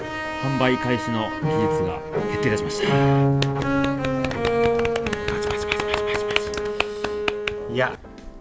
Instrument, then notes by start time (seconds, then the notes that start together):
double bass
0.00 D#4
1.42 D#3
2.18 G#3
2.87 C#3
3.61 C#4
3.98 C4
4.35 A#3
5.05 G#3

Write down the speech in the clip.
販売開始の期日が決定いたしました。パチパチパチパチパチパチ。いや